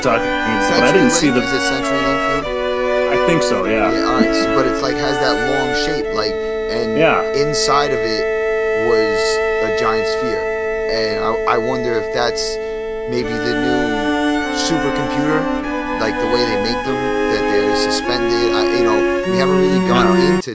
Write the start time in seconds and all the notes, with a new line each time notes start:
0.00 B3 D4 B4
0.08 G5
1.21 A#3 C#4 C#5 F#5
1.82 E5
2.41 B3 F#4 B4 D5
3.62 C#4 E4 A4 E5
4.81 D4 F#5
6.01 A3 C#4 E5
13.21 D4 F#5
14.43 C4
15.62 B3 B4 G#5
16.84 C4 D#4 G#4
18.03 C#4 F4 C#5
19.22 F#3 F#4 A#5
19.85 F4